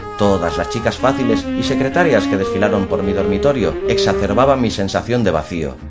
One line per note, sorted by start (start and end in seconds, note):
0.00 0.95 G#4
0.98 1.42 C#4
1.42 1.89 C4
1.91 2.39 C#4
2.39 2.86 A#3
2.86 3.58 G#3
3.58 3.70 G3
3.72 3.80 F3
3.80 4.25 G3
4.25 4.73 C4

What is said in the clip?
Todas las chicas fáciles y secretarias que desfilaron por mi dormitorio exacerbaban mi sensación de vacío.